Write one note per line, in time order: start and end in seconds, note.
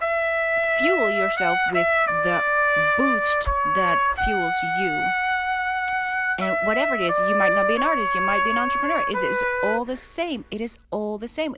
0.00 1.36 E5
1.36 1.71 F#5
1.74 2.07 E5
2.07 3.45 D5
3.45 4.14 C#5
4.17 6.40 F#5
6.40 7.08 E5
7.08 7.76 D5
7.76 9.13 C#5
9.13 9.82 B4